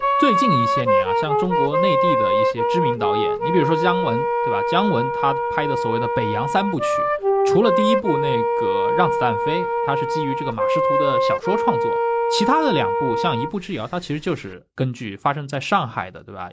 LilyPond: \new Staff \with { instrumentName = "saxophone" } { \time 4/4 \tempo 4 = 142 cis''2 c''8 ais'8 gis'8 ais'8 | c''2 ais'4 gis'4 | ais'1~ | ais'1 |
d''4 g'4 c''4 ais'4~ | ais'1~ | ais'4 c''2 ais'4~ | ais'1 | }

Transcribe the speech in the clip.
最近一些年啊，像中国内地的一些知名导演，你比如说姜文，对吧？姜文他拍的所谓的北洋三部曲，除了第一部那个《让子弹飞》，它是基于这个马识途的小说创作，其他的两部像《一步之遥》，它其实就是根据发生在上海的，对吧？